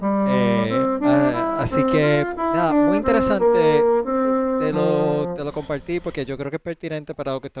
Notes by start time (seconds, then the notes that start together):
0.00 G3
0.69 C4
0.99 D4
1.33 E4
1.70 C4
2.00 F4
2.37 E4
2.68 D4
3.02 C4
3.38 A#3
4.04 C4
4.71 F3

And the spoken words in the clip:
Eh, ah, así que nada, muy interesante. Te lo, te lo compartí porque yo creo que es pertinente para lo que está